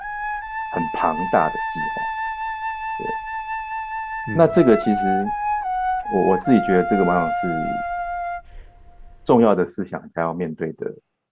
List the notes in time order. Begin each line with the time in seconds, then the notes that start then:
0.00 G#5
0.40 A5
4.45 E5
4.83 F#5
5.24 G#5
5.62 F#5
6.02 G#5
6.43 F5